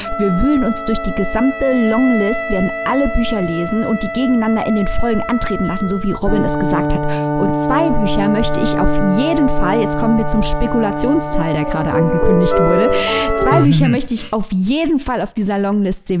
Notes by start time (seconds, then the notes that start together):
0.00 A3 C#4 A4 E5
6.23 D3 D4 F#5
11.31 D4
11.60 C#4
11.89 B3 B4
12.21 A3
12.49 G3 E5
13.05 A3 C#4 A4
13.37 G4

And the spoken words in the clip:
Wir wühlen uns durch die gesamte Longlist, werden alle Bücher lesen und die gegeneinander in den Folgen antreten lassen, so wie Robin es gesagt hat. Und zwei Bücher möchte ich auf jeden Fall, jetzt kommen wir zum Spekulationsteil, der gerade angekündigt wurde. Zwei Bücher möchte ich auf jeden Fall auf dieser Longlist sehen.